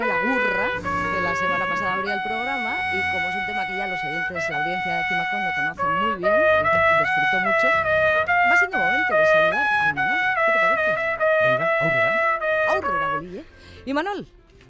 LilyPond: \new Staff \with { instrumentName = "trumpet" } { \time 4/4 \tempo 4 = 145 b'2 cis''2~ | cis''4 fis''2.~ | fis''2~ fis''8 e''8 fis''4~ | fis''2 cis''4 dis''4 |
e''4 fis''4 e''4 dis''4 | f''4 fis''4 dis''4 gis''4 | fis''4 e''4 dis''8 e''8 dis''4 | e''2 dis''4 cis''4 | }